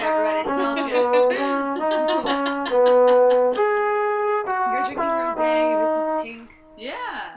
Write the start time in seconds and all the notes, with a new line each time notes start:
0.00 D#4
0.47 C#4
0.90 B3
1.35 C#4
1.79 D#4
2.26 C#4
2.69 B3
3.55 G#4
4.46 F#4
4.97 E4
5.37 D#4